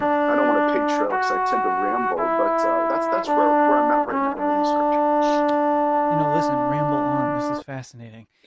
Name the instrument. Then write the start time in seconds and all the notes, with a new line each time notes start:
trombone
0.00 D4
1.11 F#4
2.17 E4
3.26 D4
4.09 C#4
4.37 D4